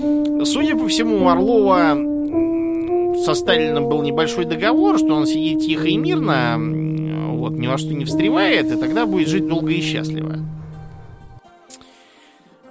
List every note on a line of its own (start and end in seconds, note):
0.00 0.58 D4
0.59 1.16 D#4
1.18 1.73 C4
1.73 2.30 D4
2.32 2.87 E4
2.87 3.45 F4
3.46 4.62 A#3
4.62 5.75 D#4
5.75 8.06 D#3
8.09 9.23 D#4
9.23 10.38 D#3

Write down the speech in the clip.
Судя по всему, Орлова со Сталиным был небольшой договор, что он сидит тихо и мирно, вот, ни во что не встревает, и тогда будет жить долго и счастливо.